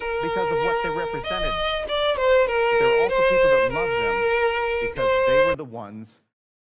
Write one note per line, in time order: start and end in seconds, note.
0.00 1.23 A#4
1.23 1.85 D#5
1.88 2.16 D5
2.16 2.47 C5
2.47 3.09 A#4
3.09 3.69 C5
3.69 4.93 A#4
4.97 5.54 C5